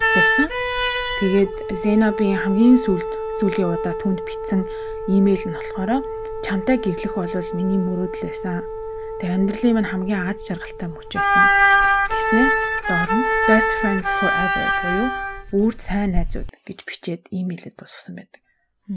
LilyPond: \new Staff \with { instrumentName = "oboe" } { \time 4/4 \tempo 4 = 124 a'4 b'2 a'4~ | a'1~ | a'1~ | a'1~ |
a'1~ | a'2. g'4~ | g'4 a'4. gis'8 a'4~ | a'4 g'2. | }